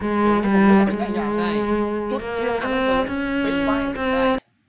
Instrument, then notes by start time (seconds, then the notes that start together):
cello
0.01 G#3
0.43 G3
0.90 G#3
2.19 A#3
2.62 C4
3.07 C#4
3.95 C4